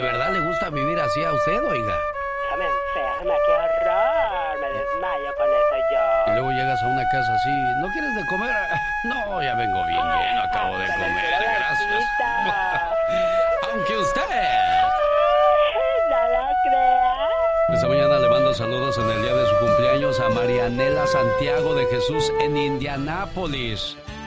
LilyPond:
\new Staff \with { instrumentName = "flute" } { \time 4/4 \tempo 4 = 84 e''4 d''2 cis''4~ | cis''8 d''8 e''4 cis''4. d''8 | e''4 fis''2 gis''4~ | gis''4 fis''2 gis''4~ |
gis''2 e''4 cis''4 | fis''4 d''4 e''4 fis''4 | e''4 d''4 cis''4 d''4 | c''8 b'8 c''4 b'4 a'4 | }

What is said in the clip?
verdad le gusta vivir así a usted, oiga? Eso me enferma, qué horror. Me desmayo con eso yo. Y luego llegas a una casa así, ¿no quieres de comer? No, ya vengo bien lleno, acabo de comer, gracias. Aunque usted... No lo crea. Esta mañana le mando saludos en el día de su cumpleaños a Marianela Santiago de Jesús en Indianápolis.